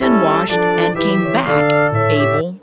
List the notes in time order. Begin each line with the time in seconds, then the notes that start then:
0.00 G3 C#4 E4 A4
0.48 F3 D4 A4 D5
0.95 E3 G4 B4 E5
1.22 C#5
1.44 D3 A4 D5 F5
1.91 A2 C#5 E5
2.17 G4